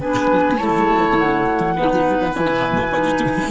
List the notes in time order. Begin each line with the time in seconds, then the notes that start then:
0.00 B3 D4 B4 G#5
0.57 A3 E4 C#5 A5
1.18 F#5
1.75 B3 D#4 B4
2.33 E3 E4 G#5
2.91 D#4